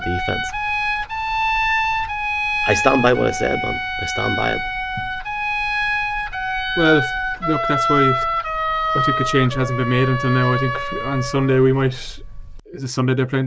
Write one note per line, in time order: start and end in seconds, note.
0.00 0.52 F#5
0.52 1.04 G#5
1.09 2.08 A5
2.08 3.13 G#5
3.13 5.24 F#5
5.24 6.30 G#5
6.32 7.37 F#5
7.41 8.43 E5
8.43 9.48 D#5
9.49 11.59 C#5